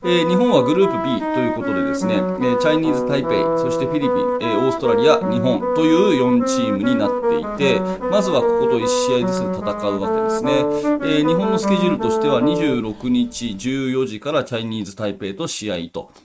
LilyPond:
\new Staff \with { instrumentName = "bassoon" } { \time 4/4 \tempo 4 = 150 b2 e'4 dis'4 | cis'4 fis4 b4 b,4 | e2 b4 e'4 | ais4 fis4 b2 |
c'4 cis'8 b8 ais8 gis8 fis4 | b4 ais4 b4 fis4 | gis4 a4 d4 d'8 cis'8 | b8 a8 g4 a4 d4 | }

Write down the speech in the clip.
日本はグループ B ということでですね、チャイニーズ・台北、そしてフィリピン、オーストラリア、日本という4チームになっていて、まずはここと1試合ずつ戦うわけですね。日本のスケジュールとしては26日14時からチャイニーズ・台北と試合と。